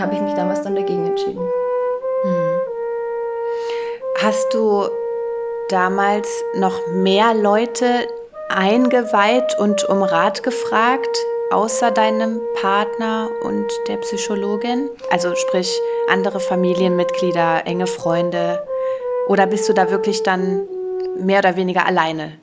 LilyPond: \new Staff \with { instrumentName = "horn" } { \time 4/4 \tempo 4 = 90 d'4 g'4 b'4 c''4 | ais'2 c''4 ais'4~ | ais'1~ | ais'8 dis''8 d''8 dis''4 d''4 ais'8~ |
ais'4. c''4 ais'4.~ | ais'2~ ais'8 c''4 ais'8~ | ais'8 c''2 ais'8 c''8 d''8 | c''8 b'8 a'4. g'8 fis'4 | }